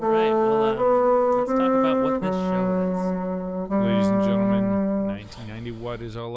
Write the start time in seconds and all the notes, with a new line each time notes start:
0.00 A3
0.76 B3
1.46 C4
2.20 F#3
3.68 G3